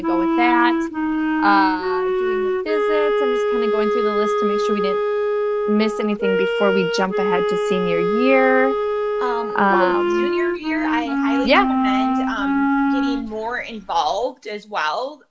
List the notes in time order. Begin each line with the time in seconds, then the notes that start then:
0.00 E4
0.90 D#4
1.78 F#4
2.64 G#4
6.18 A#4
7.09 G#4
9.69 F4
10.59 D#4
11.03 C#4
11.49 C4
12.35 C#4